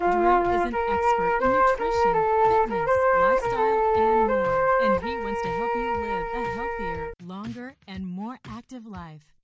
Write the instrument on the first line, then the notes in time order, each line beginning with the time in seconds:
flute
0.00 F4
0.72 A#4
1.40 C5
1.78 A#4
2.13 A4
2.69 A#4
2.86 C5
3.41 A#4
3.57 A4
4.28 C5
5.01 A#4